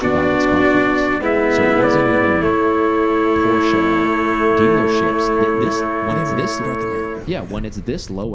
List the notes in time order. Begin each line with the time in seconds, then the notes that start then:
0.00 B3 D4 F#4 D5
1.20 G#3 B3 E4 E5
1.82 D5
2.40 A3 C#5